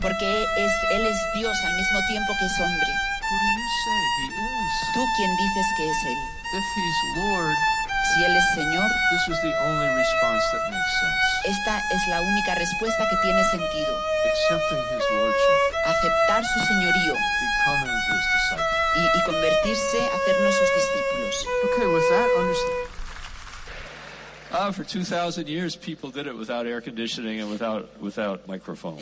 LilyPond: \new Staff \with { instrumentName = "violin" } { \time 4/4 \tempo 4 = 84 e''2 fis''4 g''4~ | g''8 a''8 ais''4 a''2~ | a''4 ais''4 a''4 g''4 | fis''4 e''2 fis''4 |
gis''2 e''4 dis''4~ | dis''4 cis''4 e''4 fis''4 | gis''4 fis''4 e''4 dis''8 cis''8~ | cis''2 b'2 | }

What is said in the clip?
Porque es, Él es Dios al mismo tiempo que es hombre. Who do you say he is? ¿Tú quién dices que es Él? If he's Lord, Si Él es Señor, this is the only response that makes sense. esta es la única respuesta que tiene sentido. Accepting his lordship, Aceptar su señorío becoming his disciple. y, y convertirse, hacernos sus discípulos. Okay, with that understand. Uh, for 2,000 years, people did it without air conditioning and without, without microphones.